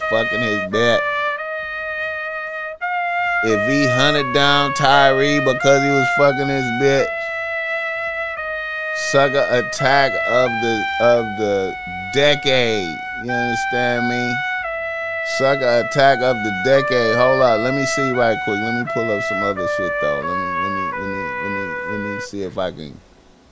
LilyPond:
\new Staff \with { instrumentName = "trumpet" } { \time 4/4 \tempo 4 = 86 dis''4 d''4 dis''2 | f''4 dis''4 cis''4 dis''4 | f''4 fis''4 e''2 | dis''2 e''4 g''4 |
fis''2. g''4 | fis''4 e''2 fis''4 | d''4 e''4 fis''4 e''4 | d''4 cis''4 b'2 | }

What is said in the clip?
fucking his bet. If he hunted down Tyree because he was fucking his bitch. Sucker attack of the of the decade. You understand me? Sucker attack of the decade. Hold on, let me see right quick. Let me pull up some other shit though. Let me let me let me let me let me see if I can.